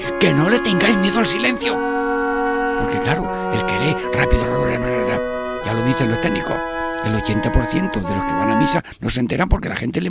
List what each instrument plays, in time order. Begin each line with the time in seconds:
0.00 bassoon C#3, clarinet F4, oboe G#4, flute C#5
1.58 bassoon A#3, clarinet C#4, oboe F#4, flute F#5
3.21 bassoon F#3, clarinet F#4, oboe A#4
4.00 bassoon B3, oboe B4, flute D#5
4.78 bassoon B2
5.60 bassoon E3, clarinet E4, flute G#5
6.42 bassoon E4
7.21 bassoon D#4
8.01 bassoon C#4, oboe C#5, flute A5